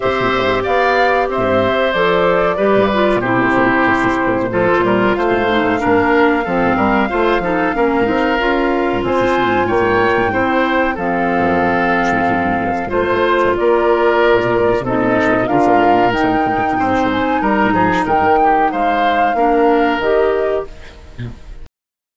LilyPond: <<
  \new Staff \with { instrumentName = "flute" } { \time 4/4 \tempo 4 = 93 e''4 f''4 e''4 d''4~ | d''4 c''2. | f''1~ | f''2 gis''4 g''4~ |
g''4 f''2. | c''4 d''2 dis''4 | f''4 g''4. gis''8 ais''4 | g''4 f''2 dis''4 | }
  \new Staff \with { instrumentName = "oboe" } { \time 4/4 c''4 d''4 c''2 | b'4 g'2 a'8 ais'8 | c''4 ais'4 a'8 ais'8 c''8 a'8 | ais'2 c''4 cis''4 |
c''4 a'2. | c''4 ais'2 a'4 | ais'2 c''4 ais'8 gis'8 | ais'8 g'8 c''4 ais'2 | }
  \new Staff \with { instrumentName = "clarinet" } { \time 4/4 g'2. a'4 | g'8 f'8 e'2 f'4~ | f'8 dis'8 d'4 c'4 f'8 dis'8 | cis'8 dis'8 f'2. |
e'4 c'2. | f'2. dis'4 | f'4 dis'2.~ | dis'2 d'4 g'4 | }
  \new Staff \with { instrumentName = "bassoon" } { \time 4/4 c'4 b4 c'4 f4 | g4 c2 f8 g8 | a4 ais4 f8 g8 a8 f8 | ais8 c'8 cis'4 c'4 ais4 |
c'4 f2. | a4 ais2 c'4 | d'4 dis'4 c'4 g8 f8 | dis4 gis4 ais4 dis4 | }
>>